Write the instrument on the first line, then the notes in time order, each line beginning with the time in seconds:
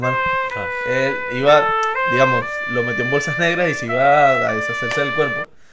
trumpet
0.02 C5
0.50 B4
1.46 A4
1.94 C5
2.41 D5
3.88 E5
4.48 D5